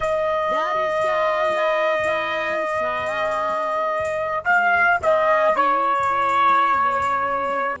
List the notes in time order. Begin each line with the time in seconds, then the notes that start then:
0.00 D#5
4.44 F5
5.02 D#5
5.56 C#5